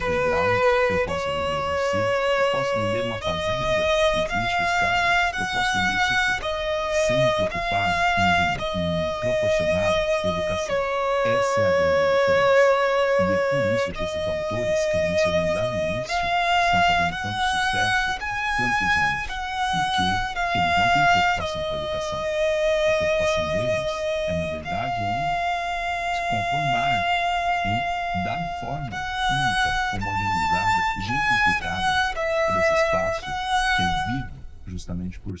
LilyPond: \new Staff \with { instrumentName = "violin" } { \time 4/4 \tempo 4 = 56 b'4 cis''2 dis''4 | f''4 fis''4 dis''4 f''4 | dis''2 cis''2~ | cis''4 dis''2 f''4 |
fis''4 gis''4 fis''4 f''4 | dis''2. f''4~ | f''2. fis''4 | a''4 gis''8 fis''8 e''4 fis''4 | }